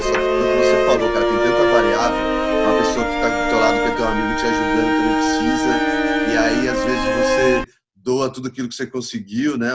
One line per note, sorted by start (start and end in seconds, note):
0.00 1.00 A3
0.00 1.00 F#4
0.00 0.98 C5
0.00 0.99 D#5
0.99 1.98 A#3
0.99 1.98 F4
0.99 2.48 A#4
0.99 1.97 D5
1.98 2.96 C4
1.98 2.96 D#4
1.98 2.96 D#5
2.50 2.95 A4
2.95 3.94 A#3
2.95 3.94 D4
2.95 6.64 A#4
2.95 3.94 F5
3.94 5.66 D#4
3.94 7.63 D#4
3.94 6.87 G5
5.67 6.65 D4
6.65 7.63 C4
6.65 7.64 C5
6.87 7.61 G#5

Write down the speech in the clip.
Só que o que você falou, cara, tem tanta variável. Uma pessoa que está do teu lado, que é teu amigo, te ajudando também precisa. E aí, às vezes, você doa tudo aquilo que você conseguiu, né?